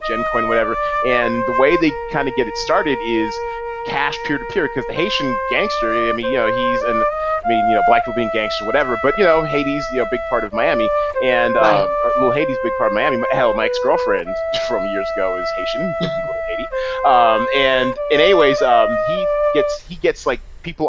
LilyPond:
\new Staff \with { instrumentName = "flute" } { \time 4/4 \tempo 4 = 97 dis''4 d''4 c''4 ais'4~ | ais'1 | c''4 d''4 c''4 d''8 dis''8 | f''4 e''2.~ |
e''4 d''4 c''4 d''4 | c''2 b'4 e''4~ | e''2. c''4~ | c''4 d''4 dis''4 d''4 | }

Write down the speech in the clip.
GenCoin, whatever. And the way they kind of get it started is cash peer to peer because the Haitian gangster, I mean, you know, he's and I mean, you know, black people being gangster, whatever. But you know, Haiti's you know big part of Miami, and right. um, little Haiti's big part of Miami. Hell, my ex girlfriend from years ago is Haitian, little Haiti. Um, and and anyways, um, he gets he gets like people